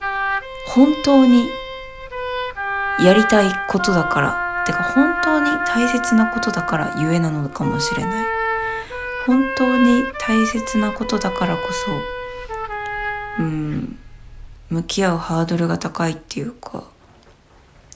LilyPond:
\new Staff \with { instrumentName = "oboe" } { \time 4/4 \tempo 4 = 142 g'4 c''2.~ | c''4 b'4 g'2~ | g'4 f'2.~ | f'1~ |
f'2 ais'4 a'4~ | a'4 b'4 c''2 | d''4 c''4 b'2~ | b'4. a'8 gis'2 | }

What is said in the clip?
本当にやりたいことだからてか本当に大切なことだからゆえなのかもしれない。本当に大切なことだからこそうん向き合うハードルが高いっていうか